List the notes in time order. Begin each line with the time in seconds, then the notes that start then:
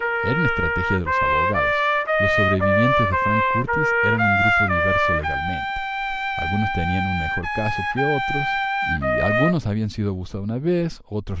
0.00 A#4
1.05 C5
1.53 D5
2.06 D#5
2.59 D5
3.12 C5
3.67 A#4
4.17 F5
4.68 D5
5.22 G5
7.42 G#5
7.96 G5
9.01 D#5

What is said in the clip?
era una estrategia de los abogados. Los sobrevivientes de Frank Curtis eran un grupo diverso legalmente. Algunos tenían un mejor caso que otros, y algunos habían sido abusados una vez, otros